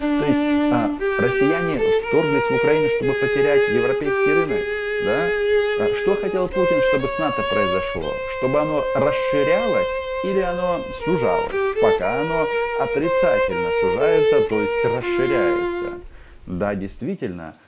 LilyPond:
\new Staff \with { instrumentName = "violin" } { \time 4/4 \tempo 4 = 120 d'2 g'4. a'8 | ais'2 gis'2 | g'4 gis'2.~ | gis'4 c''4 cis''2 |
c''1~ | c''2 ais'4 g'8 a'8 | ais'2 c''4 ais'4 | a'4 ais'4 f'2 | }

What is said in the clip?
То есть а, россияне вторглись в Украину, чтобы потерять европейский рынок. Да? А что хотел Путин, чтобы с НАТО произошло? Чтобы оно расширялось или оно сужалось? Пока оно отрицательно сужается, то есть расширяется. Да, действительно,